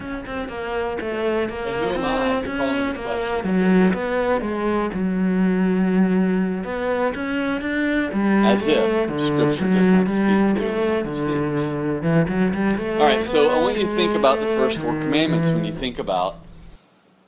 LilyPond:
\new Staff \with { instrumentName = "cello" } { \time 4/4 \tempo 4 = 122 cis'8 c'8 ais4 a4 ais4 | c'4 cis'4 ais4 fis4 | b4 gis4 fis2~ | fis4. b4 cis'4 d'8~ |
d'8 g4 a4 d4 fis8~ | fis8 g4 a4 d4.~ | d8 e8 fis8 g8 a4 b4 | gis4 a4 dis4 e4 | }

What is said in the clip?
have to go there. And who am I to call into question what they're doing? Yes. as if Scripture does not speak clearly on these things. All right, so I want you to think about the first four commandments when you think about